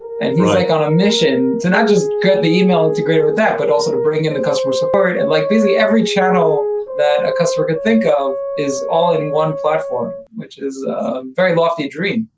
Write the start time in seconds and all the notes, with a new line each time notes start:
0.00 A#4
1.69 G#4
3.42 A#4
4.29 C5
5.14 C#5
5.99 G#4
6.86 C5
7.72 C#5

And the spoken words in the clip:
And he's Right. like on a mission to not just get the email integrated with that, but also to bring in the customer support and like basically every channel that a customer could think of is all in one platform, which is a very lofty dream.